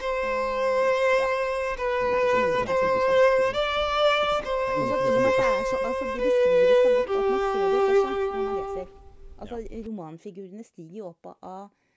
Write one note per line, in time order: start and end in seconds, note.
0.00 1.76 C5
1.77 2.66 B4
2.66 3.53 C5
3.53 4.42 D5
4.44 6.18 C5
6.18 7.06 B4
7.06 8.82 G4